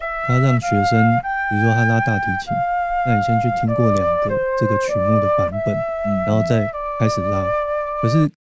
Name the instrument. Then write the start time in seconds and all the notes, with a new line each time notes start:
flute
0.00 E5
0.61 F5
1.22 G5
2.45 F5
3.67 D5
4.29 C5
4.88 D5
5.51 E5
6.73 D5